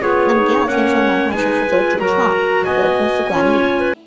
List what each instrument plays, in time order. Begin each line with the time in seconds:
0.00 double bass B3, clarinet F4 G#4, trumpet C#5
0.34 clarinet D#4
0.66 double bass A#3, clarinet C#4 C#5, trumpet F#5
1.31 double bass G#3, clarinet D#4 B4, trumpet G#5
1.69 clarinet F4
1.99 double bass F#3, clarinet F#4 A#4, trumpet A#5
2.64 double bass B3, clarinet D#5, trumpet G#5
3.29 double bass C#4, clarinet F4
3.35 clarinet C#5
3.80 clarinet B4